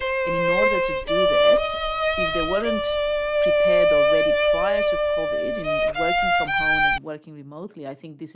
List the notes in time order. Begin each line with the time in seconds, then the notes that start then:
0.00 C5
1.07 D5
1.58 D#5
2.63 D5
5.63 D#5
5.94 F5
6.47 G5